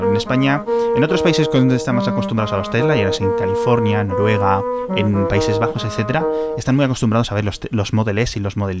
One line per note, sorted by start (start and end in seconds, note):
0.00 0.21 A#3
0.25 0.65 G#3
0.65 1.05 A#3
1.05 1.88 D#3
1.88 2.31 G3
2.35 2.76 G#3
2.76 3.18 D#3
3.19 4.04 A#3
4.07 4.88 B3
4.88 5.09 F#3
5.12 5.31 E3
5.31 5.74 D#3
5.74 6.17 G#3
6.17 6.60 D#3